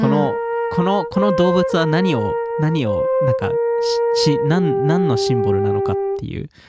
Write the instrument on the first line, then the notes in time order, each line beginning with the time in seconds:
horn
0.01 A#4
1.12 C5
1.69 A#4
2.83 C5
3.40 A#4
4.51 G4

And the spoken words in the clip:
この、このこの動物は何を何をなんかしし何何のシンボルなのかっていう